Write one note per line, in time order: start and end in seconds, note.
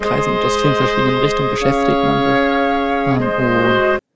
0.00 1.57 G#3
0.00 3.57 G#4
0.00 1.59 C5
0.00 1.60 D#5
1.59 3.18 C#4
1.59 3.19 C#5
1.59 3.17 F5
3.17 3.98 G#3
3.17 3.99 C5
3.17 3.97 D#5
3.58 3.98 F#4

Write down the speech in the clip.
Kreisen und aus vielen verschiedenen Richtungen beschäftigt man sich. Ähm, und